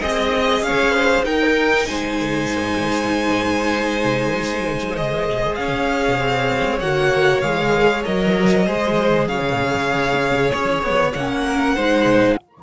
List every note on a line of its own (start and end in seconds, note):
0.00 0.61 C4
0.00 1.24 G#4
0.00 0.62 D#5
0.00 0.65 D#5
0.61 1.23 C#4
0.61 0.94 C#5
0.61 1.24 F5
0.94 1.25 C5
1.23 1.85 D#4
1.23 4.95 D#4
1.23 1.87 A#4
1.23 1.86 G5
1.86 5.57 G#3
1.86 5.59 C5
1.86 4.95 G#5
4.96 6.81 G#4
4.96 5.55 D#5
5.55 6.19 C#4
5.55 8.66 C#5
5.55 6.78 F5
6.19 6.80 C4
6.79 7.42 A#3
6.79 7.43 F#4
6.79 7.41 F#5
7.41 8.04 G#3
7.41 8.04 G#4
7.41 8.02 F5
8.04 8.66 F#3
8.04 8.66 A#4
8.04 9.27 D#5
8.66 9.27 G#3
8.66 11.13 G#4
8.66 9.27 C5
9.27 10.51 C#3
9.27 11.45 C#5
9.27 10.50 F5
10.50 10.82 C#4
10.50 11.12 C#5
10.82 11.13 B3
11.13 11.76 A#3
11.13 12.36 F#5
11.19 11.77 C#4
11.47 11.75 A#4
11.75 12.37 G#3
11.75 12.37 D#4
11.75 12.37 C5